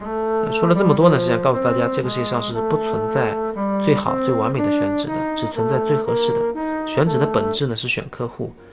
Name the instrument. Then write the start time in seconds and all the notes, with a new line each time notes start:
bassoon
0.00 A3
0.73 G3
0.98 F3
1.52 C4
2.02 G#3
2.53 A3
3.54 G3
4.04 C4
4.56 D4
5.06 D#4
5.55 A3
6.05 A#3
6.53 D#4
7.05 A3